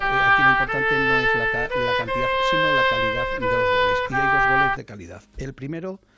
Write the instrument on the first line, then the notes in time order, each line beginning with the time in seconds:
oboe
0.00 G4
0.67 A4
1.70 B4
2.07 C5
3.40 B4
4.11 G4